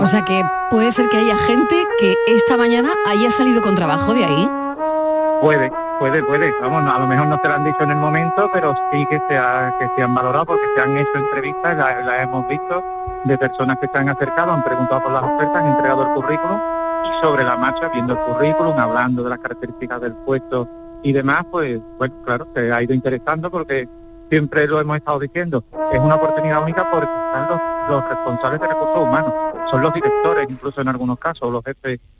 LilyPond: \new Staff \with { instrumentName = "trombone" } { \time 4/4 \tempo 4 = 63 fis'4 gis'4 ais'4 gis'4 | cis'4 dis'4 e'8 gis'8 fis'4~ | fis'2. gis'4 | fis'2. e'4 |
d'4 e'2 dis'4 | e'1~ | e'2. dis'4 | e'2 dis'4 e'8 gis'8 | }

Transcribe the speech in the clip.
O sea que puede ser que haya gente que esta mañana haya salido con trabajo de ahí. Puede, puede, puede, vamos, a lo mejor no se lo han dicho en el momento, pero sí que se, ha, que se han valorado porque se han hecho entrevistas, las la hemos visto, de personas que se han acercado, han preguntado por las ofertas, han entregado el currículum y sobre la marcha, viendo el currículum, hablando de las características del puesto y demás, pues bueno, claro, se ha ido interesando porque siempre lo hemos estado diciendo, es una oportunidad única porque están los, los responsables de recursos humanos, son los directores, incluso en algunos casos, los jefes